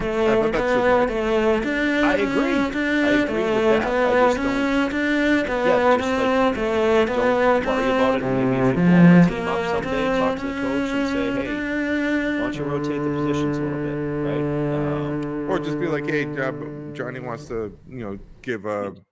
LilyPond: \new Staff \with { instrumentName = "cello" } { \time 4/4 \tempo 4 = 110 a4 b4 a4 d'4 | cis'4 d'4 a4 b4 | cis'4 d'4 b4 c'4 | a4 b4 c'4 c4 |
f4 ais4 c'4 cis'4~ | cis'4 d'2 d4~ | d1~ | d1 | }